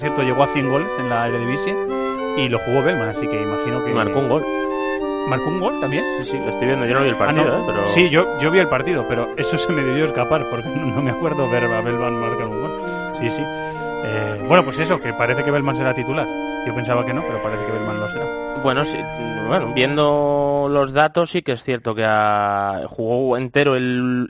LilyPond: <<
  \new Staff \with { instrumentName = "oboe" } { \time 4/4 \tempo 4 = 96 d''2. e''8 fis''8 | g''4 fis''2 g''8 a''8 | ais''4 a''4 g''2 | a''4 f''4 c''4 f''4 |
g''2 a''4 d''4 | dis''8 f''8 g''4 f''4 dis''4 | f''4 g''2. | f''2 g''2 | }
  \new Staff \with { instrumentName = "saxophone" } { \time 4/4 a'4 b'2 c''4 | e''4 d''2 c''4 | d''4. c''8 ais'4 c''4~ | c''4 ais'4 g'4 c''4 |
d''4 c''2 ais'4~ | ais'2~ ais'8 gis'8 g'8 dis'8 | ais'2. c''4~ | c''4 ais'2. | }
  \new Staff \with { instrumentName = "horn" } { \time 4/4 fis'2 g'4. a'8 | ais'4 a'2 g'4~ | g'4 fis'4 d'4 dis'4~ | dis'4 d'4 e'4 f'4~ |
f'4 e'4 f'2 | dis'2 d'4 dis'8 gis'8 | d'4 dis'2.~ | dis'4 d'4 dis'4 d'4 | }
  \new Staff \with { instrumentName = "tuba" } { \time 4/4 d'4 b4 g4 c'4 | cis'4 d'2 dis'4 | d'8 c'8 d'4 g4 c'4 | f4 ais2 a4 |
ais4 c'4 f4 ais8 gis8 | g8 f8 dis4 ais4 c'4 | ais4 dis'4 d'4 c'8 ais8 | gis8 f8 ais4 dis2 | }
>>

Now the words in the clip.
cierto, llegó a 100 goles en la Eredivisie, y lo jugó Bellman, así que imagino que... Marcó un gol. ¿Marcó un gol también? Sí, sí, estoy viendo. Yo no vi el Ah, partido, no. ¿eh? Pero... Sí, yo, yo vi el partido, pero eso se me debió escapar porque no, no me acuerdo ver a Bellman marcar un gol. Sí, sí. Eh, bueno, pues eso, que parece que Bellman será titular Yo pensaba que no, pero parece que Bellman lo será. Bueno, sí, bueno, viendo los datos sí que es cierto que ha- jugó entero el-